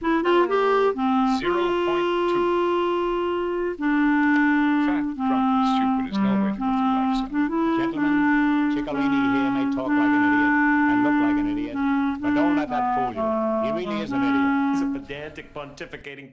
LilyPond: \new Staff \with { instrumentName = "clarinet" } { \time 4/4 \tempo 4 = 128 e'8 f'8 g'4 c'4 f'4~ | f'1 | d'2. c'4~ | c'4 g4 c'4. d'8 |
e'4 d'2 cis'4~ | cis'4 d'2.~ | d'4 cis'4 d'4 b4 | a4. gis8 cis'2 | }